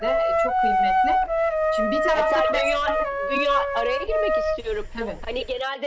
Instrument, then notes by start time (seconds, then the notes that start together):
flute
0.00 E5
0.48 F#5
1.27 E5
1.50 D#5
2.52 E5
2.83 D#5
3.04 C#5
4.08 D#5